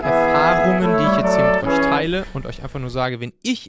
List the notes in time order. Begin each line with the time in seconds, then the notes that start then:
0.00 E3 B3 G#4 E5
0.80 A3 E4 C#5
1.02 G3
1.21 F#3 A4 D5
1.61 E3 C#4 G#4 C#5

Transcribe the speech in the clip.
Erfahrungen, die ich jetzt hier mit euch teile und euch einfach nur sage, wenn ich